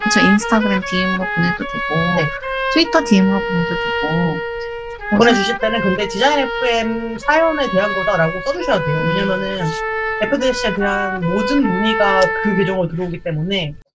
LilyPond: \new Staff \with { instrumentName = "oboe" } { \time 4/4 \tempo 4 = 150 gis'4 ais'8 b'8 cis''4 gis'4 | cis''2 c''4 ais'4~ | ais'1~ | ais'8 gis'8 g'4 c''4 ais'4~ |
ais'2 cis''2~ | cis''4. b'2~ b'8 | a'2 b'4 fis'4 | b'4 a'2. | }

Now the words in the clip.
그렇죠. 인스타그램 DM으로 보내도 되고, 네. 트위터 DM으로 보내도 되고. 뭐 보내주실 때는 근데 디자인 FM 사연에 대한 거다라고 써주셔야 돼요. 네. 왜냐면은 FDSC에 대한 모든 문의가 그 계정으로 들어오기 때문에